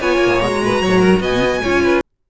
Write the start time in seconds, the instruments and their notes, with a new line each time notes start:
0.00 cello B3, viola F4, violin C#5 G#5
0.17 cello A#3
0.41 cello G#3, viola F#4, violin A#5
0.64 violin B4
0.81 cello F#3, violin C#5
0.99 violin A#4
1.20 cello B3, violin D#5 G#5
1.62 cello C#4, viola F4, violin C#5
1.83 violin B4